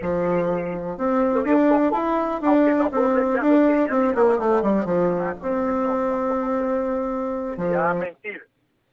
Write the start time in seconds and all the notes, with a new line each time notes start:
0.01 F3
0.97 C4
1.44 D4
1.92 E4
2.41 D4
2.91 C4
3.40 D4
3.89 C4
4.14 A#3
4.39 A3
4.62 G3
4.85 F3
5.41 C4
7.57 F3